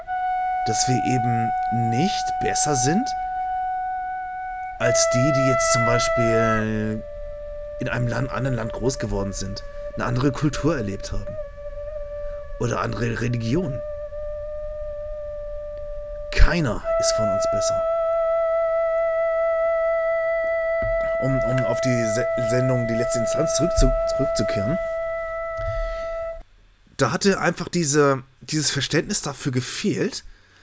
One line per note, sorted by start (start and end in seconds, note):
0.00 4.79 F#5
4.79 6.59 E5
6.59 16.79 D5
16.82 26.42 E5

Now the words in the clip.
Dass wir eben nicht besser sind als die, die jetzt zum Beispiel in einem Land, anderen Land groß geworden sind, eine andere Kultur erlebt haben oder andere Religionen. Keiner ist von uns besser. Um, um auf die Sendung Die letzte Instanz zurückzu zurückzukehren da hatte einfach diese, dieses Verständnis dafür gefehlt,